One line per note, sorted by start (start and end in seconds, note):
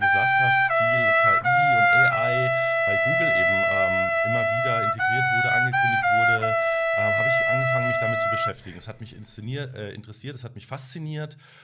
0.00 0.69 G5
0.69 1.40 E5
1.44 2.12 F5
2.12 4.97 E5
4.98 5.69 F#5
5.71 6.02 G5
6.02 6.38 F5
6.41 8.55 E5